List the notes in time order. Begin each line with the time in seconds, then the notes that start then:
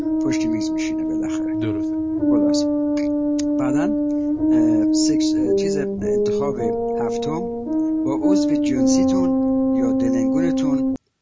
0.00 D#4
2.18 D4
4.38 D#4
5.43 G3
6.00 G#3
6.58 A#3
7.66 D#4
8.20 D4
8.75 C4